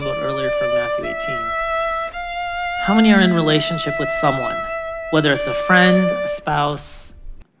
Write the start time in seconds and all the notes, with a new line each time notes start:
0.00 D5
1.03 E5
2.12 F5
3.21 E5
5.33 D5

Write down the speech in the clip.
about earlier from Matthew 18. How many are in relationship with someone, whether it's a friend, a spouse?